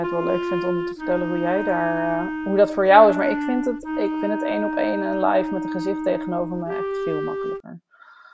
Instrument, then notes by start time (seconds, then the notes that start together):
clarinet
0.00 F4
0.96 D#4
2.87 D4
3.81 D#4
6.66 G4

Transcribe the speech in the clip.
het wel leuk vindt om te vertellen hoe jij daar, uh, hoe dat voor jou is. Maar ik vind het, ik vind het één op één en live met een gezicht tegenover me echt veel makkelijker.